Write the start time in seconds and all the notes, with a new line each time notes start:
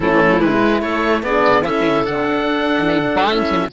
0.00 A3 C#4 E4 A4
0.40 G#3 E4 B4
0.81 A3 A4 C#5
1.23 B3 D4 G#4 D5
1.63 C#4 E4 A4 E5
2.03 D4 F#5
3.28 C#4 E4 E5